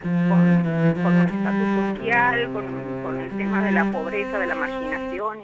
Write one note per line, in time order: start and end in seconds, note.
0.03 0.64 F3
0.64 0.95 E3
0.95 1.28 F3
1.30 1.95 G3
1.98 3.28 C3
3.30 3.93 G3
3.93 5.19 C4